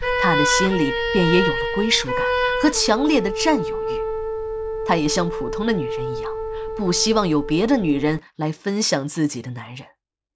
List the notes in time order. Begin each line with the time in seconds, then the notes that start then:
0.02 B4
0.69 A#4
2.07 B4
2.73 A4